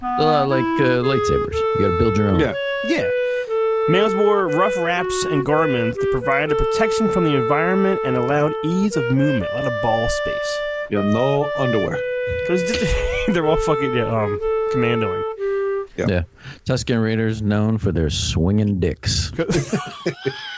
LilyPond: \new Staff \with { instrumentName = "clarinet" } { \time 4/4 \tempo 4 = 121 b4 e'4 gis'4 a'4~ | a'4 cis''4 b'4 a'4~ | a'4 b'4 fis'4 b'4 | g'8 b'8 a'2.~ |
a'2 ais'8 c''8 d''4~ | d''2 dis''4 d''4 | b'2. a'4~ | a'8 gis'8 a'2 g'4 | }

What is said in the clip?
though. Uh, like uh, lightsabers. You got to build your own. Yeah. Yeah, males wore rough wraps and garments that provided protection from the environment and allowed ease of movement, a lot of ball space. You have no underwear. Because they're all fucking yeah, um commandoing. Yep. Yeah. Tusken Raiders known for their swinging dicks.